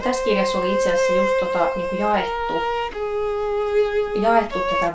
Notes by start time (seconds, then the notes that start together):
0.00 C5
2.13 A#4
2.93 G#4
4.50 C#5